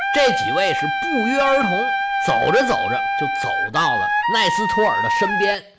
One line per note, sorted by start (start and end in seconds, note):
0.00 3.68 G5
3.73 4.22 G#5
4.22 5.28 A#5
5.28 5.55 G#5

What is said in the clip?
这几位是不约而同走着走着就走到了奈斯托尔的身边。